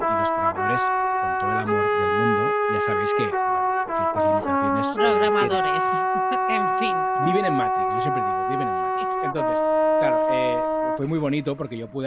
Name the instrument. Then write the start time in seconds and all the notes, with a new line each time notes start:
trombone
0.00 E4
0.56 F#4
1.66 G#4
3.32 F#4
3.88 E4
4.14 D#4
4.43 C#4
4.96 G#4
5.50 F#4
9.36 D#4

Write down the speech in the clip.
y los programadores con todo el amor del mundo, ya sabéis que, bueno, ciertas limitaciones. Eh, Programadores, en fin. Viven en Matrix, yo siempre digo, viven en Matrix. Entonces, claro, eh, fue muy bonito porque yo pude